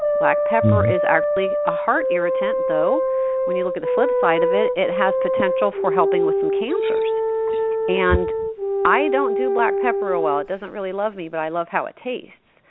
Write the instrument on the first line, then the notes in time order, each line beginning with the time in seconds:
horn
0.00 D5
1.94 C5
3.81 B4
4.79 C5
5.73 G4
6.67 A4
8.57 G4